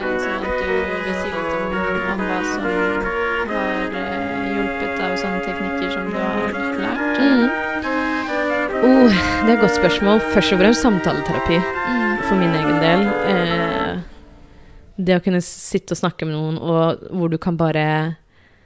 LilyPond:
<<
  \new Staff \with { instrumentName = "trumpet" } { \time 4/4 \tempo 4 = 138 b'8 cis''8 dis''2 cis''4~ | cis''4 b'4 ais'4 cis''4 | dis''4 f''2.~ | f''2 dis''4 f''8 fis''8 |
gis''4 g''4 gis''4 g''8 f''8 | dis''4 f''2 g''4~ | g''4 ais''2 a''4~ | a''8 g''8 f''2 e''4 | }
  \new Staff \with { instrumentName = "trumpet" } { \time 4/4 fis'4 b'2. | ais'4 gis'8 fis'8 f'4 ais'4 | gis'1~ | gis'1 |
ais'2 c''4 d''4 | g'4 c''4 ais'2~ | ais'2 c''2 | a'2 gis'4 a'4 | }
  \new Staff \with { instrumentName = "cello" } { \time 4/4 dis'8 e'8 fis'4 gis'2 | fis'8 f'8 dis'4 d'4 f'4 | dis'4 cis'2.~ | cis'2 gis4 cis'8 dis'8 |
f'4 dis'2 d'4 | dis'2 d'4 dis'4~ | dis'4 g'2 f'4 | e'4 d'8 cis'8 b4 cis'4 | }
  \new Staff \with { instrumentName = "bassoon" } { \time 4/4 b,4 b8 ais8 gis8 fis8 e4 | fis4 gis4 ais2 | c'4 cis'2 cis4~ | cis4 cis'4 c'4 cis'4 |
d'4 dis'4 c'4 b4 | c'8 ais8 gis4 ais4 dis4~ | dis4 dis'4 e'4 f'4 | cis'4 d'4 d4 a4 | }
>>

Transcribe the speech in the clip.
sånn at du vil si litt om, om hva som har eh, hjulpet av sånne teknikker som du har lært? Mm. Oh, det er et godt spørsmål. Først og fremst samtaleterapi. Mm. for min egen del. Eh, det å kunne sitte og snakke med noen, og hvor du kan bare